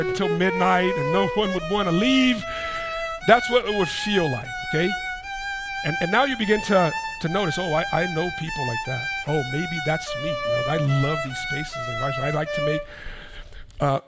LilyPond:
\new Staff \with { instrumentName = "violin" } { \time 4/4 \tempo 4 = 149 fis'8 gis'8 ais'4 b'4. cis''8 | dis''2 e''2 | fis''4 gis''2 fis''4~ | fis''4 g''2. |
a''2 g''2~ | g''4 a''4 g''4 fis''4~ | fis''4 d''2 e''4 | fis''4 e''2 d''4 | }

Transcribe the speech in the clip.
until midnight and no one would want to leave. That's what it would feel like, okay? And, and now you begin to, to notice, oh, I, I know people like that. Oh, maybe that's me. You know, I love these spaces and environments. I like to make uh,